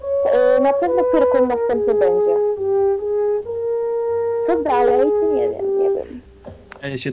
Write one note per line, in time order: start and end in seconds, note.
0.00 0.85 C#5
0.85 1.50 B4
1.50 1.70 A#4
1.70 2.56 G#4
2.56 2.98 G4
2.98 3.41 G#4
3.45 4.68 A#4
4.68 5.53 G#4
5.57 6.00 G4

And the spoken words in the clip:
e, na pewno Pyrkon następny będzie. co dalej, to nie wiem, nie wiem. A Ja się